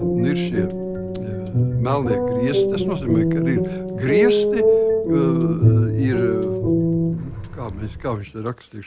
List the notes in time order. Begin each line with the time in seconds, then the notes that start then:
0.00 F3
0.55 F#3
1.53 B2
2.04 B3
2.52 G3
2.78 F#3
3.06 E3
3.54 F#3
4.07 G#3
4.56 A3
5.05 E3
5.60 A2
6.12 F#3
6.63 E3